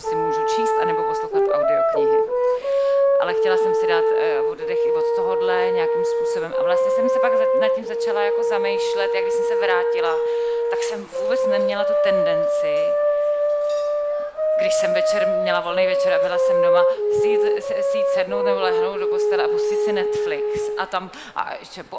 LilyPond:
\new Staff \with { instrumentName = "horn" } { \time 4/4 \tempo 4 = 92 a'2 g'16 d''16 e''8 a'8 b'8 | cis''4 a'2 ais'4~ | ais'2 c''2 | ais'1~ |
ais'4 c''4 d''2~ | d''2 dis''2 | cis''4 c''4 gis'4 cis''4 | b'8 a'8 gis'2. | }